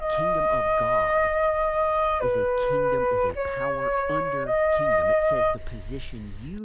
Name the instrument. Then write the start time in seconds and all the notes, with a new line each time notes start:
flute
0.00 D#5
2.20 B4
3.35 C#5
4.45 D#5